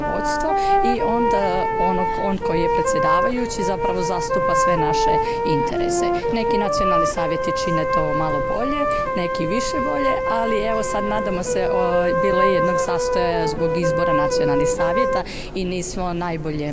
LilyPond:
\new Staff \with { instrumentName = "flute" } { \time 4/4 \tempo 4 = 126 d'4 g'4 ais'4 a'4~ | a'4 ais'4 c''4 ais'4~ | ais'4 c''4 a'4 ais'4 | f'4 ais'4 d''4 c''4~ |
c''2 d''4 c''4~ | c''1 | b'4 c''2 b'4 | a'8 b'8 c''4 b'4 c''4 | }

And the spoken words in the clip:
vodstvo i onda onog, on koji je predsjedavajući zapravo zastupa sve naše interese. Neki nacionalni savjeti čine to malo bolje, neki više bolje, ali evo sad nadamo se, o, bilo je jednog zastoja zbog izbora nacionalnih savjeta i nismo najbolje